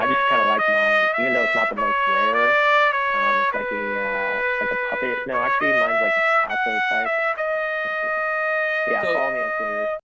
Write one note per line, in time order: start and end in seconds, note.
0.00 0.58 C#5
0.58 1.13 D#5
1.13 1.72 E5
1.77 2.33 C#5
2.33 2.92 D5
2.92 3.51 C#5
3.52 5.29 B4
5.32 5.60 C#5
5.60 5.87 D#5
5.87 6.46 E5
6.49 7.05 F#5
7.05 7.34 E5
7.36 9.99 D#5